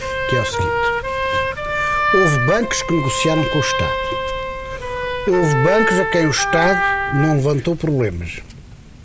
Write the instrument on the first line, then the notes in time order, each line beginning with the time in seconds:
oboe
0.00 C5
0.52 A#4
1.02 C5
1.56 D5
2.61 C5
4.80 B4
5.31 A4
6.36 G4